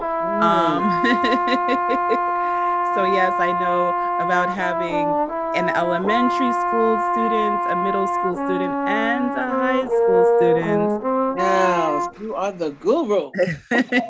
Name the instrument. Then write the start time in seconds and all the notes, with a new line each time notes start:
trombone
0.00 E4
0.77 F4
4.57 E4
4.90 D4
5.28 E4
6.06 F4
8.34 C#4
9.47 C4
9.86 A#3
10.64 G#3
11.00 C4
11.36 F4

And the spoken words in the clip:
Mm. Um, so, yes, I know about having an elementary school student, a middle school student, and a high school student. Yes, you are the guru